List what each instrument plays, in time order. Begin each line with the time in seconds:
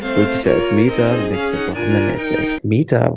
0.00 cello A3, viola C4, violin C5 F5
0.43 cello A#3, viola F4, violin A#4 C#5
0.86 cello C4, viola D#4, violin D#5
1.09 violin G#4
1.33 viola C#4, cello C#4, violin F5
1.52 viola D#4, violin F#5
1.72 cello D4, viola F4, violin A#4 G#5
2.16 viola D#4, cello D#4, violin G5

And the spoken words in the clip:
möglicher Elfmeter. Dann denkst du, warum denn jetzt Elfmeter?